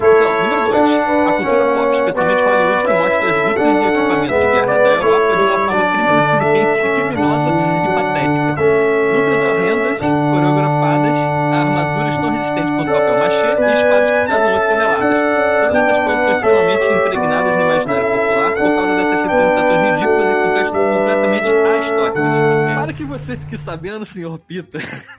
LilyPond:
<<
  \new Staff \with { instrumentName = "trumpet" } { \time 4/4 \tempo 4 = 84 cis''4 fis''2 d''4 | e''4 fis''4 e''8 d''8 cis''4 | d''4 e''4 fis''2 | e''2 fis''2~ |
fis''2. gis''4 | a''4 fis''4 g''8 fis''8 e''4 | d''4 e''4 fis''4 g''4 | fis''4 e''2 fis''4 | }
  \new Staff \with { instrumentName = "horn" } { \time 4/4 a'4. b'8 cis''4 b'4~ | b'8 a'4. b'4 a'4~ | a'1~ | a'1~ |
a'2 d''2 | e''4 d''4. b'8 cis''4 | b'4 a'2 b'4 | fis'4 b'4 a'2 | }
  \new Staff \with { instrumentName = "trombone" } { \time 4/4 e'4 d'4 cis'4 fis'4 | e'4 d'8 cis'8 b4 e'4 | d'4. cis'8 d'2 | cis'2 d'2~ |
d'2 a'4 b'4 | a'2 d'4 a'8 g'8 | fis'4 e'4 d'2~ | d'2 cis'4 a4 | }
  \new Staff \with { instrumentName = "tuba" } { \time 4/4 a4 d'4 ais4 b4 | cis'4 d'4 gis4 a8 g8 | fis8 d8 a4 d8 e8 fis8 d8 | a2 d2~ |
d4 d'4 cis'4 b4 | cis'4 d'8 cis'8 b4 a4 | b4 cis'4 d'4 b4 | a4 g4 a4 d4 | }
>>